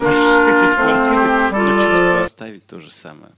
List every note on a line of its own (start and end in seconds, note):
0.00 0.76 A#3
0.00 0.76 D4
0.00 1.14 F4
0.00 0.75 A#4
0.75 1.50 A3
0.75 1.53 C4
0.75 1.51 C5
1.14 1.52 G4
1.50 1.88 G3
1.50 2.28 F4
1.50 2.28 A4
1.50 2.28 D5
1.91 2.28 F3